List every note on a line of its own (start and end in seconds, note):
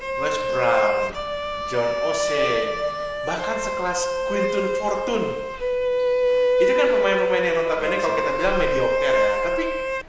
0.00 1.11 C5
1.14 3.36 D5
3.37 5.59 C5
5.59 7.80 B4
7.80 10.02 C5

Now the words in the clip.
Wes Brown, John Ose, bahkan sekelas Quinton Fortune. Itu kan pemain-pemain yang notabene kalau kita bilang mediocre ya, tapi